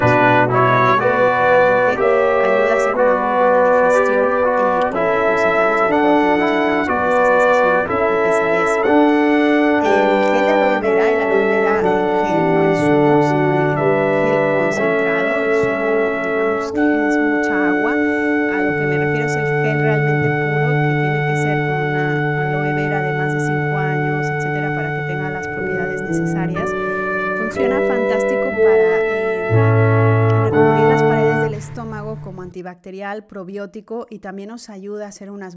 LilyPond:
<<
  \new Staff \with { instrumentName = "trumpet" } { \time 4/4 \tempo 4 = 61 b'8 cis''8 d''4 e''4 d''4~ | d''4 e''4 fis''4 d''4 | e''4 fis''4 g''4 e''4 | fis''2 e''2~ |
e''4 fis''2.~ | fis''1~ | fis''2. d''4 | e''2. fis''4 | }
  \new Staff \with { instrumentName = "horn" } { \time 4/4 fis'4 b'4 cis''4 b'4~ | b'4 a'2 b'4 | a'2 b'4 a'4~ | a'8 g'8 a'8 fis'8 b'4 a'4~ |
a'1~ | a'1~ | a'1 | b'4 a'2. | }
  \new Staff \with { instrumentName = "trombone" } { \time 4/4 d'8 e'8 fis'4 g'4 fis'4 | g'8 fis'8 e'4 d'8 e'8 fis'4 | e'4 d'2 cis'4 | d'2. cis'4~ |
cis'4 d'2.~ | d'1~ | d'1~ | d'2 cis'4 a4 | }
  \new Staff \with { instrumentName = "tuba" } { \time 4/4 b,4 b4 ais4 b4~ | b4 cis'4 d'4 b4 | cis'4 d'4 g4 a8 g8 | fis8 e8 d4 g4 a4~ |
a4 d'2 d4~ | d1~ | d2 fis8 e8 fis4 | g4 a4 a,4 d4 | }
>>